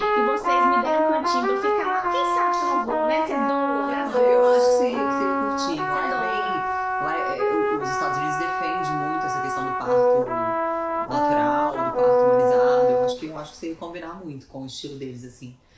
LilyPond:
\new Staff \with { instrumentName = "trombone" } { \time 4/4 \tempo 4 = 146 gis'4 f'4 dis'4 f'8 g'8 | gis'8 fis'8 f'2 dis'4 | cis'2 b2 | cis'2 fis'2~ |
fis'2 gis'4 fis'4~ | fis'1 | b4 e'2 d'4~ | d'8 e'8 b2. | }